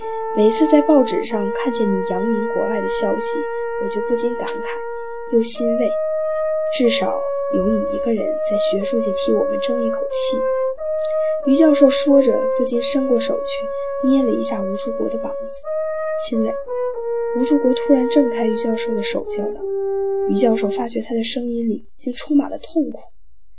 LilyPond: \new Staff \with { instrumentName = "horn" } { \time 4/4 \tempo 4 = 92 a'2 ais'2~ | ais'1~ | ais'8 dis''2 cis''4.~ | cis''8 dis''4 cis''2 c''8~ |
c''8 dis''4 cis''4 c''4 cis''8~ | cis''1 | dis''4 cis''8 b'8 ais'2~ | ais'4. gis'8 g'2 | }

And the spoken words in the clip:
每次在报纸上看见你扬名国外的消息，我就不禁感慨，又欣慰。至少有你一个人在学术界替我们争一口气。于教授说着，不禁伸过手去捏了一下吴柱国的膀子。亲磊，吴柱国突然挣开于教授的手，叫道。于教授发觉他的声音里竟充满了痛苦。